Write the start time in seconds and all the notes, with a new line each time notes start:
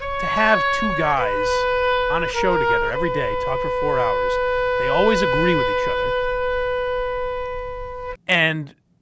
0.00 C#5
1.18 B4
2.34 A#4
2.93 B4